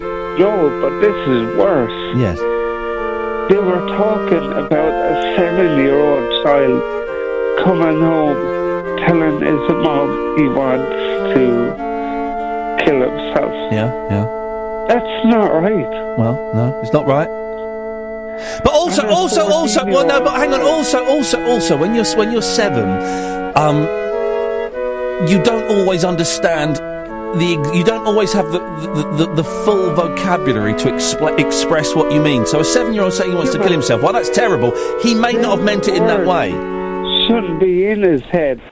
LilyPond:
<<
  \new Staff \with { instrumentName = "flute" } { \time 4/4 \tempo 4 = 51 c''2 d''4 dis''4 | f''8 dis''8 d''4 c''2 | d''4 e''4 f''4 e''4~ | e''1 |
fis''2 gis''4 fis''4 | e''4 dis''4 e''4 cis''4~ | cis''4 d''4 e''4 d''4 | cis''4 b'2 a'4 | }
  \new Staff \with { instrumentName = "clarinet" } { \time 4/4 a'2 ais'2 | c''4. ais'4. a'8 g'8 | f'4 ais'4 a'2~ | a'1~ |
a'4 b'2 ais'4 | b'8 cis''8 b'2 a'4~ | a'2 gis'4 fis'8 gis'8 | ais'4 b'8 a'8 gis'4 fis'4 | }
  \new Staff \with { instrumentName = "viola" } { \time 4/4 f'2. g'4 | f'4. g'16 gis'16 g'4 f'8 dis'8 | d'4 g'4 cis'8 d'4. | cis'1~ |
cis'4 dis'4 e'8 dis'8 cis'4 | gis'4 fis'4 e'2~ | e'4 a8 cis'16 fis'16 b8 cis'8 d'8 e'8 | fis'2 cis'2 | }
  \new Staff \with { instrumentName = "bassoon" } { \time 4/4 f2 ais8 a8 g4 | a4 ais4 dis4 f4 | ais4 a8 g8 a2~ | a1 |
fis4 b4 e4 fis4 | gis8 ais8 b8 a8 gis8 e8 a4~ | a8 g8 fis4 gis8 ais8 b4 | fis8 e8 dis4 f4 fis4 | }
>>